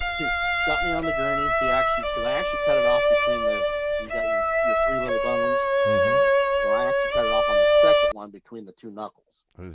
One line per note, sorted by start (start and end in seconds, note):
0.00 1.01 F5
1.02 2.02 E5
2.02 4.06 D5
4.09 5.08 E5
5.08 7.11 C#5
7.11 8.12 D5